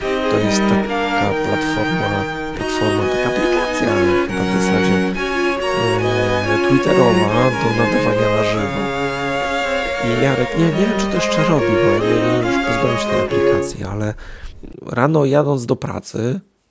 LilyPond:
<<
  \new Staff \with { instrumentName = "violin" } { \time 4/4 \tempo 4 = 140 dis''2 f''4 g''4~ | g''2 ais''4 gis''4~ | gis''2 fis''2 | gis''4 ais''4 gis''2 |
ais''4 gis''2 dis''4 | f''1~ | f''4 dis''2 cis''4 | dis''4 f''4 dis''4 cis''4 | }
  \new Staff \with { instrumentName = "violin" } { \time 4/4 g'8 gis'8 ais'2.~ | ais'2 dis''2~ | dis''4 cis''8 b'8 ais'2 | cis''2 dis''4 cis''4~ |
cis''4 c''8 ais'8 c''2 | cis''1~ | cis''2 c''4 ais'4 | gis'8 fis'8 f'8 cis''4 c''8 gis'4 | }
  \new Staff \with { instrumentName = "viola" } { \time 4/4 dis'2 d'4 dis'4~ | dis'2 fis'2 | f'8 dis'8 f'4 cis'2 | fis'8 f'8 fis'2 f'4 |
fis'8 f'8 dis'8 cis'8 dis'4 gis'4~ | gis'2. ais'4~ | ais'2 gis'4 f'4 | dis'4 cis'8 gis'4 fis'8 f'4 | }
  \new Staff \with { instrumentName = "cello" } { \time 4/4 c'4 g4 ais4 dis4~ | dis2 dis'4 b4~ | b4 cis'4 fis2 | cis'4 ais4 b4 cis'4 |
fis4 gis2. | cis2 cis'8 c'8 ais8 a8 | ais8 gis8 g4 gis4 ais4 | c'4 cis'4 gis4 cis4 | }
>>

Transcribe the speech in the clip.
To jest taka platforma platforma, taka aplikacja chyba w zasadzie e, twitterowa do nadawania na żywo. I Jarek, nie, nie wiem czy to jeszcze robi, bo jakby już pozbyłem się tej aplikacji, ale rano jadąc do pracy